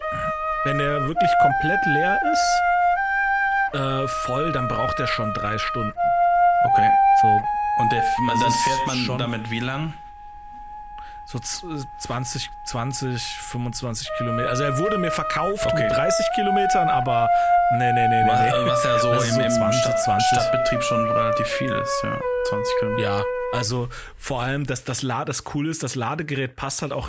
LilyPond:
\new Staff \with { instrumentName = "flute" } { \time 4/4 \tempo 4 = 81 dis''4. f''8 g''4 f''4 | g''4 dis''2. | f''4 g''4 gis''8. g''16 ais''4 | gis''1~ |
gis''2. dis''4~ | dis''4 e''4 fis''4 f''4 | fis''4 d''4 e''4 fis''8 e''8 | d''4 cis''4 b'2 | }